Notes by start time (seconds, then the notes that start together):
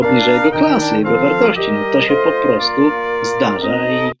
0.00 A#3 D4 A#4 F5
0.51 D#3 D#4 G5
0.78 D4
1.02 F3 C4 A4 F5
1.54 G3 G4 A#4 D#5
2.06 A3 F4 C5
2.57 A#3 A#4 D5
3.60 C4 D#4 D#5
3.87 A4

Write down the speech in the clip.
obniża jego klasy, jego wartości. No to się po prostu zdarza i